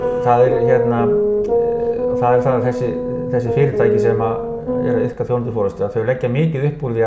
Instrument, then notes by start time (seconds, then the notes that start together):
tuba
0.00 B3
0.50 A#3
0.97 G#3
1.48 A#3
1.97 B3
3.46 A#3
3.71 G#3
4.18 A#3
4.66 B3